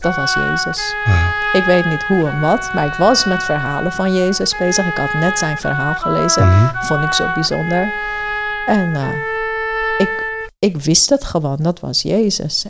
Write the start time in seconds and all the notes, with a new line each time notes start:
0.01 F#4
0.76 G#4
2.25 F#4
4.51 G#4
5.62 F#4
6.00 E4
6.73 F#4
7.50 G#4
9.01 A4